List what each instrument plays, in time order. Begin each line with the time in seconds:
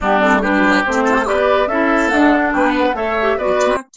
0.01 bassoon G3, clarinet B3, oboe D4, flute G4
0.19 clarinet C4, flute A4
0.41 clarinet D4, oboe G4, flute B4
0.85 bassoon A3, clarinet C4, flute C5
1.03 oboe A4
1.25 bassoon B3, clarinet G4, oboe B4, flute D5
1.67 bassoon C#4, clarinet E4, oboe A4, flute E5
2.08 bassoon D4, clarinet D4, flute F#5
2.53 bassoon B3, oboe B4, flute G5
2.78 flute F#5
2.93 bassoon A3, clarinet A4, oboe C#5, flute E5
3.21 clarinet G4
3.37 bassoon B3, clarinet F#4, oboe B4, flute D5